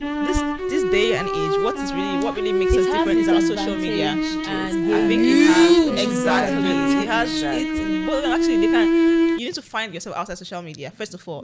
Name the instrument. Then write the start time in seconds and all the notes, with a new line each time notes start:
viola
0.00 D4
0.58 F#4
1.17 G4
1.75 C#4
2.36 F#4
2.95 E4
3.54 D#4
4.70 E4
5.86 B3
6.47 C#4
7.06 D#4
8.22 E4